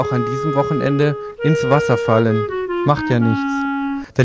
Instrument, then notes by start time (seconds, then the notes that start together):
clarinet
0.00 G#4
1.37 A#4
2.27 G#4
2.48 F#4
2.67 F4
2.92 D#4
3.17 C#4